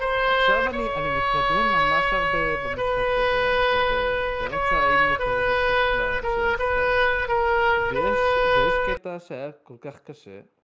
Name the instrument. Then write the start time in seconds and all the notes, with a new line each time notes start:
oboe
0.00 C5
0.72 C#5
2.77 B4
4.51 C#5
5.18 B4
6.23 A#4
6.59 B4
7.28 A#4
7.94 B4